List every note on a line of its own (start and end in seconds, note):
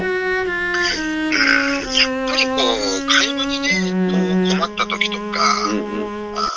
0.00 0.46 F#4
0.46 0.92 F4
0.95 1.35 D#4
1.35 1.81 C#4
1.85 2.77 C4
2.77 3.70 C#4
3.70 4.59 F#3
4.59 6.44 G#3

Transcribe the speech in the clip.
うん、ぱりこう、会話にね、こうんう困った時とか、うんうん。あ